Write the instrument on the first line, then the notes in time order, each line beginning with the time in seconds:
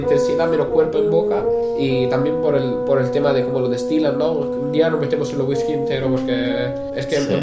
tuba
0.02 B3
0.69 A#3
0.92 G#3
1.41 A#3
1.89 B3
5.52 A#3
6.02 C4
6.46 C#4